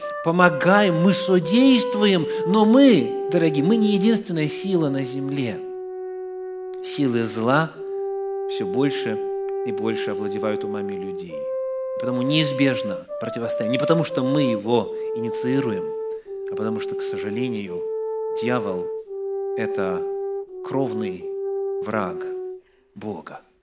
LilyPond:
\new Staff \with { instrumentName = "horn" } { \time 4/4 \tempo 4 = 85 d''8 c''4. b'4 a'4 | g'2 fis'2~ | fis'2. g'4~ | g'1 |
c''2~ c''8 d''16 e''16 d''4 | c''8. ais'16 a'2 g'4~ | g'4 a'2 g'4~ | g'4 fis'4 g'4 fis'4 | }